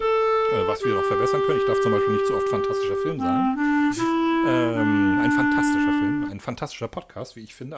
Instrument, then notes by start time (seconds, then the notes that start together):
clarinet
0.00 A4
0.80 G4
3.17 C4
3.55 D4
3.95 E4
4.72 D4